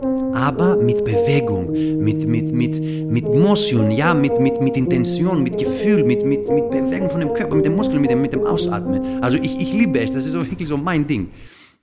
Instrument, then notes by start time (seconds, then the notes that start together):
tuba
0.00 C4
0.55 G#3
1.11 A#3
1.64 D#3
3.22 G#3
3.76 C#4
4.03 B3
4.27 A#3
4.85 F3
5.51 G#3
5.65 C4
5.78 G#3
6.47 A#3
6.69 C4
6.98 C#4
7.24 A#3
7.51 G3
7.78 C4
8.05 A#3
8.34 G#3
8.58 F3
8.84 C4